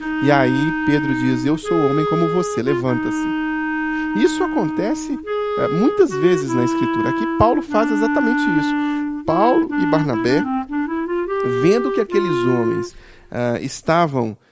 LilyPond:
\new Staff \with { instrumentName = "clarinet" } { \time 4/4 \tempo 4 = 149 dis'1 | gis'2~ gis'8 f'8 dis'4~ | dis'1~ | dis'4 gis'2 fis'4 |
e'2. d'4~ | d'2. e'4 | d'4 e'8 d'8 c'8 d'8 e'8 f'8 | g'2 f'2 | }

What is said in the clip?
e aí Pedro diz: Eu sou homem como você, levanta-se. Isso acontece é, muitas vezes na Escritura. Aqui Paulo faz exatamente isso. Paulo e Barnabé, vendo que aqueles homens uh, estavam